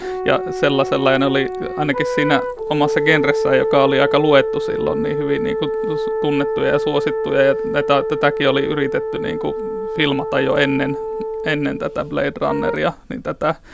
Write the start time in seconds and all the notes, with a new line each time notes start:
0.01 F#4
1.92 B4
2.57 A4
12.46 A#4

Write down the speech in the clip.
ja sellaisella, ja ne oli ainakin siinä omassa genressään, joka oli aika luettu silloin, niin hyvin niin kuin tunnettuja ja suosittuja, ja tätä, tätäkin oli yritetty niin kuin filmata jo ennen ennen tätä Blade Runneria, niin tätä,